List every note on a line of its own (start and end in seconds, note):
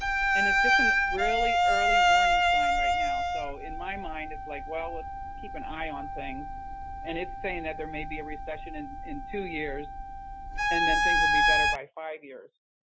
0.00 1.18 G5
1.18 3.52 F5
3.52 10.58 G5
10.58 11.75 G#5